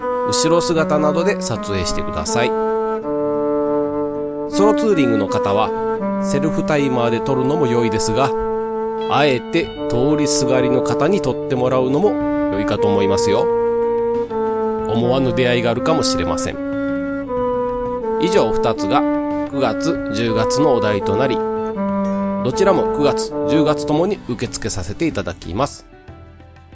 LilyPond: \new Staff \with { instrumentName = "bassoon" } { \time 4/4 \tempo 4 = 80 b4 fis4 gis4 a4 | d2 d'8 cis'8 b8 a8 | g4 a2.~ | a4 d2. |
d'4 ais2 a4 | f4 c'4 cis'4 b4 | a4 d'4 cis'4 b4 | a4 g4 a4 d4 | }